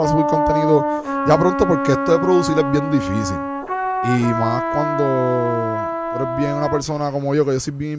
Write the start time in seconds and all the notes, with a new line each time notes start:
0.00 D4
1.03 C#4
3.68 F#4
4.21 E4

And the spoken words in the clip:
a subir contenido ya pronto porque esto de producir es bien difícil. Y más cuando tú eres bien una persona como yo, que yo soy bien